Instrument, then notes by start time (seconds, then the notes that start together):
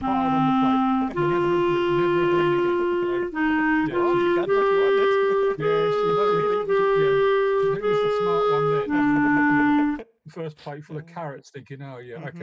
clarinet
0.01 C4
1.13 F4
3.32 D#4
3.90 F4
4.44 G4
5.58 G#4
6.66 G4
7.79 G#4
8.86 D4